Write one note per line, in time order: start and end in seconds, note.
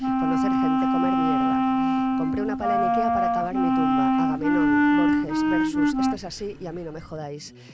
0.00 2.59 C4
2.59 3.47 A#3
3.51 4.39 C4
4.39 5.26 D4
5.26 5.70 D#4
5.70 5.92 D4
5.92 6.14 C4